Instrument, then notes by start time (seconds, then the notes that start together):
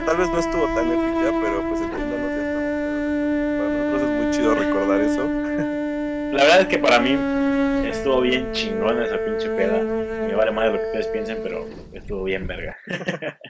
cello
0.00 E4
1.97 D4
6.97 C#4
7.89 A3